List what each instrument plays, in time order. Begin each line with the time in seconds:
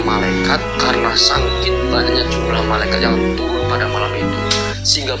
0.00 cello F#3, viola C#4, violin A#4 F#5
0.57 cello G#3, viola G#4, violin B4 E5
1.14 cello A#3, viola F#4, violin C#5
1.67 cello B3, violin D#5
1.99 violin B4
2.24 cello E3, viola G#4, violin C#5
2.79 cello F#3, viola F#4, violin A#4
3.35 cello B3, violin B4 D#5
3.93 cello A#3
4.19 cello G#3, viola G#4, violin E5